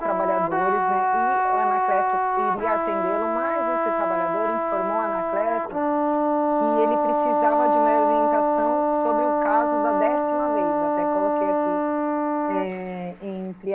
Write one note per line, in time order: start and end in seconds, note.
0.00 0.51 E4
0.51 2.58 F#4
2.59 5.69 E4
5.70 12.68 D4